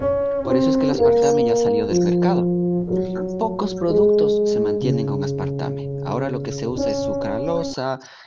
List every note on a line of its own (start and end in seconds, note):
0.00 0.47 C#4
0.47 0.95 C4
0.98 1.89 A#3
1.89 2.86 F3
2.90 3.87 F#3
3.88 4.81 G#3
4.81 6.75 C#3
6.76 7.73 C#4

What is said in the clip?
Por eso es que el aspartame ya salió del mercado. Pocos productos se mantienen con aspartame. Ahora lo que se usa es sucralosa,